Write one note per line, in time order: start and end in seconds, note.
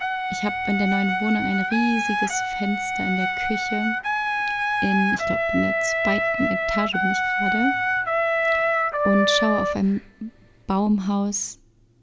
0.00 1.70 F#5
1.70 2.28 G#5
2.29 4.02 F#5
4.03 5.18 G#5
5.18 6.92 E5
6.92 8.05 F#5
8.05 8.92 E5
8.92 9.79 D5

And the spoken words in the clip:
ich habe in der neuen Wohnung ein riesiges Fenster in der Küche in, ich glaube, in der zweiten Etage bin ich gerade und schaue auf einem Baumhaus